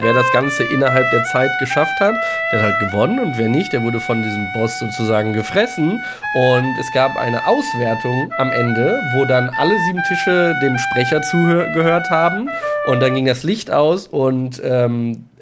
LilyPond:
\new Staff \with { instrumentName = "trumpet" } { \time 4/4 \tempo 4 = 145 c''4 d''4 e''4 fis''4 | g''4 e''2 fis''4~ | fis''1~ | fis''2. gis''4 |
a''1 | e''4 fis''2 a''4 | g''4 fis''4 g''4 fis''4 | e''8 fis''16 g''16 fis''4 e''8 d''4. | }